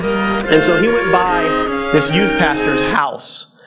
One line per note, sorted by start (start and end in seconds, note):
0.00 0.44 G3
0.00 0.42 A#3
0.00 0.43 A#4
0.00 0.43 D#5
0.42 0.85 A3
0.42 1.26 F4
0.42 0.84 C5
0.42 0.84 F5
0.84 1.27 A#3
0.84 1.26 A#4
0.84 1.26 C#5
1.26 1.67 C4
1.26 1.66 D#4
1.26 2.10 G#4
1.26 1.69 D#5
1.66 2.08 C#4
1.66 2.51 C#4
1.66 2.08 F5
2.08 2.91 D#4
2.08 2.53 A#4
2.08 2.50 G5
2.53 2.94 C4
2.53 2.94 G#4
2.53 2.94 G#5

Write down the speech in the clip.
And so he went by this youth pastor's house